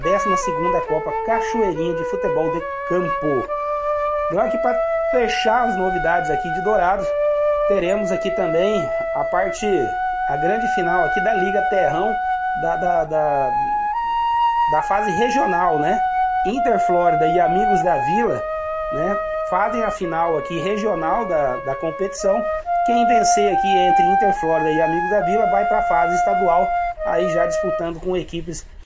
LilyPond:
\new Staff \with { instrumentName = "flute" } { \time 4/4 \tempo 4 = 69 cis''8 b'8 a'4 b'4 cis''4 | d''4 e''4 fis''2 | d''4 e''2 fis''4~ | fis''2. gis''4 |
ais''4 gis''4 fis''4 f''4 | fis''8 gis''8 dis''2 cis''4~ | cis''4. dis''8 f''4 g''4 | gis''4 f''2 dis''4 | }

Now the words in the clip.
12ª Copa Cachoeirinha de Futebol de Campo. Blanc, para fechar as novidades aqui de Dourados, teremos aqui também a parte, a grande final aqui da Liga Terrão, da, da, da, da fase regional, né? Inter Flórida e Amigos da Vila, né? Fazem a final aqui regional da, da competição quem vencer aqui entre Inter Flórida e Amigos da Vila vai para a fase estadual, aí já disputando com equipes